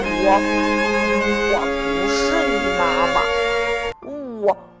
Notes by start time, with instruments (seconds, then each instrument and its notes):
0.00 cello G#3, viola D#4, violin C5 G#5
0.84 viola G#4
1.20 violin F#5
1.57 cello C#4, violin C#5 F5
2.75 cello C4
3.15 cello A#3, viola A#4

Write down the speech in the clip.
我，我不是你妈妈，我，